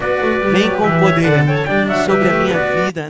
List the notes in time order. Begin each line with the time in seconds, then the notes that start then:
0.00 B3 F#4 B4 D5
0.22 A3
0.40 G3 G4
0.62 F#3
0.82 E3 E5
1.03 C#5
1.22 D3 A4 D5 F#5
1.46 C#5 G5
1.55 A5
1.65 G3 D4 D5 G5
1.87 F#3 E5 F#5
2.07 G3 G4 B4 E5
2.29 A3
2.51 B3 F#4 D5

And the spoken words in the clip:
vem com poder sobre a minha vida